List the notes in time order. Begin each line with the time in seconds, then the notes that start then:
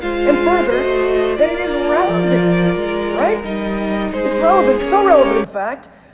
0.00 G#3 F4 C5 F5
0.69 A3 F#4 D#5
1.36 A#3 F4 A#4 D5
2.08 F3
2.76 G#3
3.43 G3 D#4 D#5
4.12 G#3 G#4 C5
4.78 A#3 C#4 C#5
5.12 G4